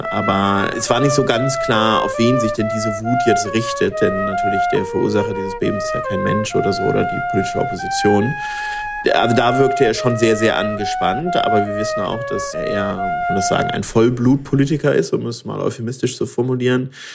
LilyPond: \new Staff \with { instrumentName = "flute" } { \time 4/4 \tempo 4 = 139 e''4 cis''4 d''4 e''4 | c''4 d''4 e''4 f''4 | cis''4 dis''4 f''4 ais'4~ | ais'4 dis''4 c''4 f''4~ |
f''2 g''4 gis''4~ | gis''4 f''2 dis''4~ | dis''4 fis''4 f''4 dis''4 | cis''4 dis''4 f''2 | }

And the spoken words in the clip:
Aber es war nicht so ganz klar, auf wen sich denn diese Wut jetzt richtet. Denn natürlich der Verursacher dieses Bebens ist ja kein Mensch oder so oder die politische Opposition also da wirkte er schon sehr, sehr angespannt, aber wir wissen auch, dass er eher, man das sagen, ein Vollblutpolitiker ist, um es mal euphemistisch zu formulieren.